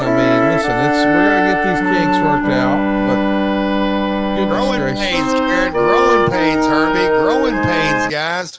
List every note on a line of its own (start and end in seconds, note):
0.00 0.60 C#4
0.00 0.61 E4
0.00 2.40 A4
0.00 0.62 E5
0.61 1.79 D4
0.61 5.11 D4
0.61 1.82 F#5
1.79 2.39 F#3
1.79 2.40 A5
2.40 5.09 G3
2.40 5.11 B4
2.40 7.49 G5
5.09 5.70 C4
5.09 5.71 D#4
5.09 5.71 C5
5.72 6.31 A#3
5.72 6.32 F4
5.72 6.30 D5
6.30 6.91 D#4
6.30 8.10 D#4
6.30 7.50 A#4
6.94 7.54 D#3
7.49 8.10 G#3
7.49 8.10 C5
7.49 8.09 G#5